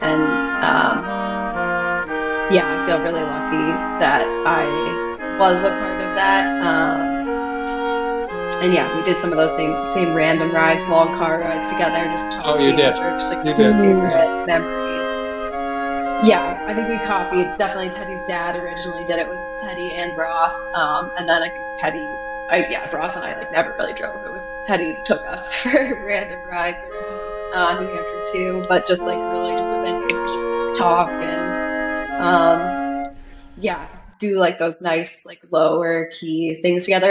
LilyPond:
<<
  \new Staff \with { instrumentName = "flute" } { \time 4/4 \tempo 4 = 58 ais'2. gis'4 | cis''4 dis''4 f''4 fis''4 | gis''4 f''4 ais''4 gis''4 | fis''4 f''4 dis''4 f''4 |
g''4 gis''2.~ | gis''1~ | gis''2 dis''2 | f''4 cis''4 dis''4 f''4 | }
  \new Staff \with { instrumentName = "oboe" } { \time 4/4 f'4 dis'8 f'8 g'4 dis'4 | ais'4 gis'2 ais'4 | c''4 cis''2 c''4 | ais'4 gis'8 ais'8 c''4 cis''8 c''8 |
ais'4 c''2.~ | c''1~ | c''1~ | c''4 ais'4 gis'2 | }
  \new Staff \with { instrumentName = "clarinet" } { \time 4/4 cis'8 c'8 ais4 dis'8 cis'8 c'4 | f'4 dis'4 cis'2 | gis'2 fis'8 f'8 dis'4 | cis'8 dis'8 f'8. fis'16 gis'2 |
dis'1~ | dis'1~ | dis'2 gis'2 | f'2 dis'4 cis'4 | }
  \new Staff \with { instrumentName = "bassoon" } { \time 4/4 ais8 gis8 g8 f8 dis4 gis4 | ais4 c'4 cis'4 ais4 | f4 cis4 fis4 gis4 | ais8 c'8 cis'4 c'4 cis'4 |
dis'4 gis2.~ | gis1~ | gis1 | a4 ais4 c'4 cis'4 | }
>>